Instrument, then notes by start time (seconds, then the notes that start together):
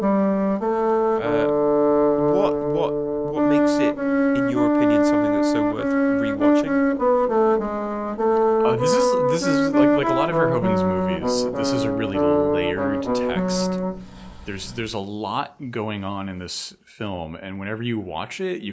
bassoon
0.00 G3
0.60 A3
1.22 D3
3.34 D4
3.95 C#4
4.53 D4
5.77 C#4
6.38 D4
6.64 C#4
6.98 B3
7.28 A3
7.58 G#3
8.17 A3
8.77 B3
9.40 C#4
9.71 D4
10.01 E4
10.29 E3
10.61 F#3
11.19 B2
11.52 C#3
12.12 D3
12.75 C#3
13.04 B2
13.34 F#3